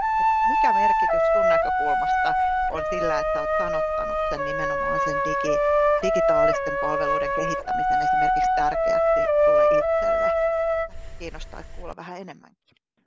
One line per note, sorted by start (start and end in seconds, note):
0.00 1.08 A5
1.08 1.62 E5
1.62 2.71 F#5
2.73 4.37 D#5
4.37 5.45 C#5
5.45 6.00 D5
6.01 6.52 E5
6.52 7.61 C#5
7.64 8.72 F#5
8.72 9.26 E5
9.26 9.81 D5
9.81 10.90 E5